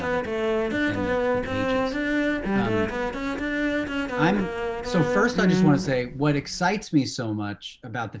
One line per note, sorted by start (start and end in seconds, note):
0.00 0.24 B3
0.25 0.71 A3
0.71 0.94 D4
0.94 1.43 B3
1.45 1.92 C4
1.92 2.40 D4
2.44 2.65 G3
2.65 2.89 A3
2.89 3.13 B3
3.13 3.38 C#4
3.38 3.87 D4
3.87 4.09 C#4
4.09 4.33 B3
4.39 4.84 A#3
4.84 5.32 B3
5.35 5.83 F#3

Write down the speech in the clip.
of it within the, the pages. Um, I'm so first I just want to say what excites me so much about the